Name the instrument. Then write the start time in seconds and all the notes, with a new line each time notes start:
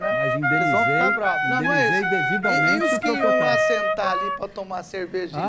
trumpet
0.00 D#5
0.42 F5
1.22 F#5
1.63 G#5
2.01 F#5
2.42 F5
2.79 D#5
3.02 F5
3.12 F#5
3.20 D#5
4.02 C#5